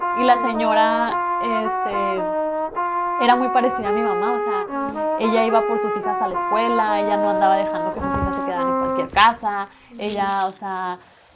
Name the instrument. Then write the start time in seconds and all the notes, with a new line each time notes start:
trombone
0.00 F4
0.54 D#4
1.10 F4
1.63 F#4
1.92 F4
2.16 D#4
2.75 F4
3.30 F#4
3.84 G#4
4.67 C#4
4.94 D#4
5.22 F4
5.35 F#4
5.48 G#4
6.03 F#4
6.33 F4
6.86 D#4
7.99 C#4
8.54 C4